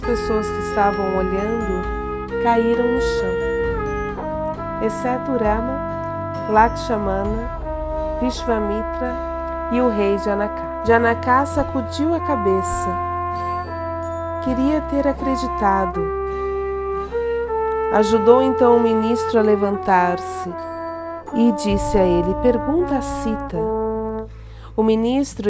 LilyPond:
\new Staff \with { instrumentName = "trombone" } { \time 4/4 \tempo 4 = 79 gis'2. ais'4~ | ais'4 gis'8 dis'8 e'2~ | e'2 dis'4 e'4~ | e'1 |
f'2 e'2 | f'4 g'4. ais'8 a'4~ | a'4. g'8 fis'4 e'4 | d'2 cis'4 a4 | }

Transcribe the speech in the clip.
pessoas que estavam olhando caíram no chão, exceto Rama, Lakshmana, Vishvamitra e o rei Janacá. Janacá sacudiu a cabeça. Queria ter acreditado. Ajudou então o ministro a levantar-se e disse a ele: Pergunta a Cita. O ministro